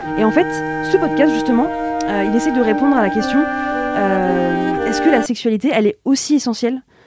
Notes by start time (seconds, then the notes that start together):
0.00 D#3 D#4 A#4 G5
1.06 D#4
1.60 F5
2.12 G5
2.64 D4
3.16 C4 D4 D5
3.71 B3
4.20 C4 D#4 G4
4.76 A#3 D4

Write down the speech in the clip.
Et en fait, ce podcast, justement, euh, il essaie de répondre à la question euh, est-ce que la sexualité, elle est aussi essentielle